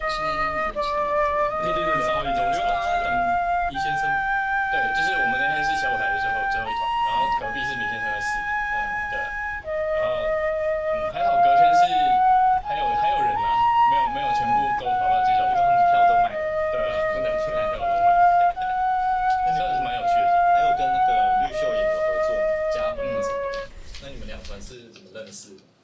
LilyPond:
\new Staff \with { instrumentName = "flute" } { \time 4/4 \tempo 4 = 81 dis''4 d''4 dis''4 f''4~ | f''4 g''2.~ | g''4 ais''4 gis''2~ | gis''4 dis''2 f''4 |
fis''4 gis''4 ais''4 gis''4 | fis''4 f''4 dis''2 | f''4 fis''2 f''4 | fis''4 dis''2 cis''4 | }